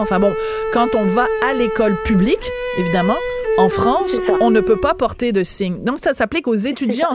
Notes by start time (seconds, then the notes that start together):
0.00 A4
2.41 B4
3.44 A4
3.70 G4
3.94 F#4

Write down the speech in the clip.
Enfin bon, quand on va à l'école publique, évidemment, en France, on ne peut pas porter de signe. Donc ça s'applique aux étudiants.